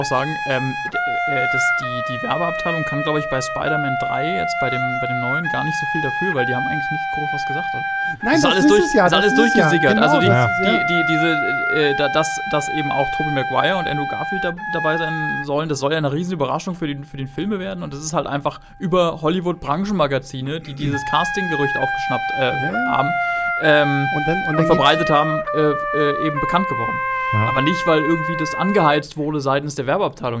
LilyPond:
\new Staff \with { instrumentName = "trumpet" } { \time 4/4 \tempo 4 = 66 gis''4 f''4 dis''2 | f''2 gis''4 g''4~ | g''4 gis''4 g''4 f''4~ | f''4 g''2. |
gis''4 g''2.~ | g''2. gis''4 | g''4 f''4 g''4 dis''4 | d''4 c''2. | }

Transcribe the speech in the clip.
auch sagen, ähm, äh, dass die, die Werbeabteilung kann, glaube ich, bei Spider-Man 3 jetzt bei dem, bei dem neuen gar nicht so viel dafür, weil die haben eigentlich nicht groß was gesagt, oder? Nein, das, das ist alles durch, ja, das ist alles durchgesickert. Ja. Genau, also die, das, die, die, die, diese, äh, dass, dass eben auch Tobey Maguire und Andrew Garfield da, dabei sein sollen, das soll ja eine riesen Überraschung für, den, für den Filme werden und das ist halt einfach über Hollywood-Branchenmagazine, die dieses Casting-Gerücht aufgeschnappt äh, ja, haben ähm, und, dann, und, dann und verbreitet haben, äh, äh, eben bekannt geworden. Aber nicht, weil irgendwie das angeheizt wurde seitens der Werbeabteilung.